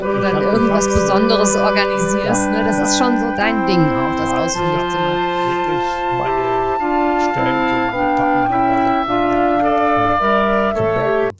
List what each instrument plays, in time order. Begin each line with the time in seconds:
0.00 bassoon G3, clarinet G4, oboe B4, flute D5
2.27 clarinet D4, flute G5
3.37 bassoon C4, clarinet E4, oboe C5
4.53 bassoon F3, clarinet F4, flute A5
5.65 bassoon F4
6.23 bassoon E4, clarinet G4
6.79 bassoon D4, clarinet F4, oboe F5
7.34 bassoon C4, clarinet E4
7.89 bassoon B3, clarinet D4, flute G5
8.48 bassoon C#4, clarinet E4, oboe E5
9.06 bassoon D4, clarinet F4, flute F5
9.59 clarinet A4, oboe D5
10.19 bassoon G3, clarinet A#4, flute E5
10.73 bassoon A3, clarinet A4, oboe C#5
11.04 clarinet G4